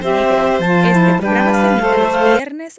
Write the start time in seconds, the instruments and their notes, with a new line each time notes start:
0.00 cello C4, saxophone G4, violin C5, clarinet E5
0.59 cello F3, saxophone F4, clarinet A5
0.91 saxophone E4
1.19 cello G3, saxophone D4, violin B4, clarinet G5
1.51 clarinet F5
1.79 cello A3, saxophone A4, violin C5
1.97 clarinet E5
2.11 clarinet F5